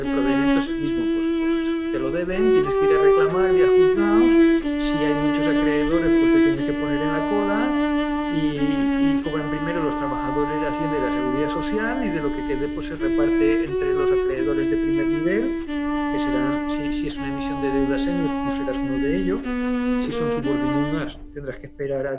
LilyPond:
\new Staff \with { instrumentName = "viola" } { \time 4/4 \tempo 4 = 91 cis'4 e'2~ e'8 fis'8 | g'4 fis'4 e'4 d'4~ | d'4 e'4 d'2~ | d'4 cis'4 d'2~ |
d'2.~ d'8. e'16~ | e'8. fis'4 e'2 d'16~ | d'2 cis'2~ | cis'4. b4 ais8 d'4 | }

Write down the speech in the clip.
el procedimiento es el mismo, pues, pues te lo deben, tienes que ir a reclamar vía juzgados, si hay muchos acreedores, pues te tienes que poner en la cola y, cobran primero los trabajadores de Hacienda y la Seguridad Social y de lo que quede pues se reparte entre los acreedores de primer nivel, que serán, si, es una emisión de deuda senior, tú serás uno de ellos, si son subordinadas tendrás que esperar a